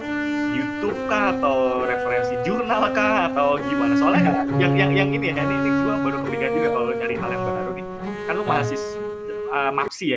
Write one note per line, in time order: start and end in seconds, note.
0.00 0.90 D4
0.91 1.80 C4
1.80 2.68 B3
2.68 3.58 C4
3.59 4.49 C#4
4.50 5.36 C#3
5.36 6.26 C#4
6.27 7.17 A#3
7.17 8.05 F#3
8.05 9.84 G#3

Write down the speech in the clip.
YouTube kah atau referensi jurnal kah atau gimana? Soalnya yang yang yang ini ya, ini ini gue baru kepikiran juga kalau nyari hal yang baru nih. Kan lu mahasiswa uh, mapsi